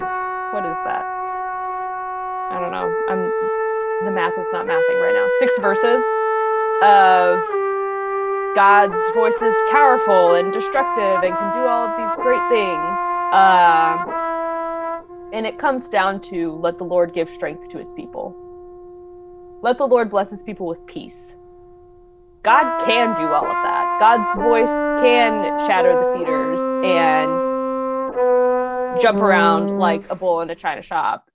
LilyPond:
\new Staff \with { instrumentName = "trombone" } { \time 4/4 \tempo 4 = 64 fis'2. a'4~ | a'4 b'4 a'2 | g'4. a'16 ais'16 a'4 g'8 f'8 | e'4 f'2 e'4 |
f'1~ | f'1 | e'4 f'4 d'4. b8 | c'2 b4 g4 | }